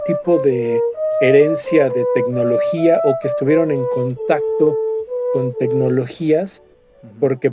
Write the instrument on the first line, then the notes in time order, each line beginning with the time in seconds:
horn
0.00 D5
0.24 C5
0.48 A#4
0.94 D#5
1.39 D5
1.64 C5
1.86 B4
2.32 D5
2.77 E5
3.22 D5
3.46 C5
3.66 B4
4.16 A4
5.07 B4
5.53 A4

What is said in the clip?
tipo de herencia de tecnología o que estuvieron en contacto con tecnologías, porque